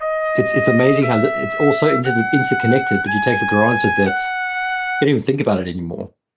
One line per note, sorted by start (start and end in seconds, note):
0.00 1.02 D#5
1.02 2.03 E5
2.04 3.06 F#5
3.06 4.06 G#5
4.06 5.04 F#5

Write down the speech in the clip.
It's it's amazing how it's also inter- interconnected, but you take for granted that you don't even think about it anymore